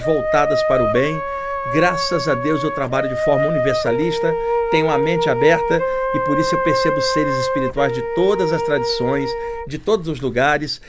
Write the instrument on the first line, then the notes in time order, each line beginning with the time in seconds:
flute
0.00 D#5
0.94 C#5
2.89 D#5
3.84 A#4
5.78 C5
7.76 A#4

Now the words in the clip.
voltadas para o bem Graças a Deus eu trabalho de forma universalista, tenho a mente aberta e por isso eu percebo seres espirituais de todas as tradições, de todos os lugares.